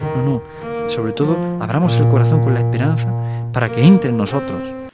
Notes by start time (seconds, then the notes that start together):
0.00 D#3
0.61 A#3
1.22 F3
1.83 A#2
3.66 A#3
4.29 C4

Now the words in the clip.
No, no. Sobre todo, abramos el corazón con la esperanza para que entre en nosotros,